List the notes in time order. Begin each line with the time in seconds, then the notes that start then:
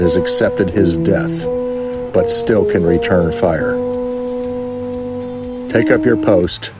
0.00 B3
0.73 E3
1.40 B3
2.16 A#3
2.52 G#3
2.85 A#3
3.58 B3
5.72 D#4